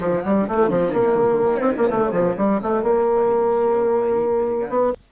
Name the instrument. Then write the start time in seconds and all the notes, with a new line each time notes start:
bassoon
0.00 F3
0.24 G3
0.47 A3
0.69 F3
0.92 A#3
1.61 C4
1.77 A#3
1.90 A3
2.11 F3
2.37 G3
2.62 A3
2.82 A#3
4.69 B3